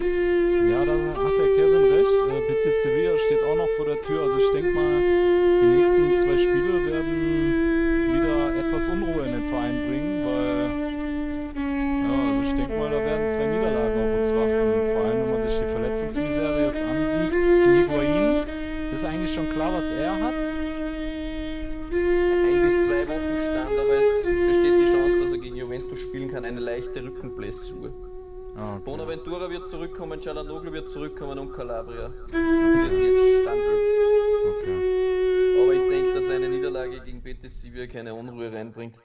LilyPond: \new Staff \with { instrumentName = "viola" } { \time 4/4 \tempo 4 = 52 f'4 g'4 a'4. g'8 | f'2 e'2 | d'2 cis'4 a4~ | a2 d'8 dis'8 f'8 d'8 |
dis'2. f'4 | dis'8 gis'8 f'4 fis'2~ | fis'1 | e'8 fis'8 gis'4 fis'2 | }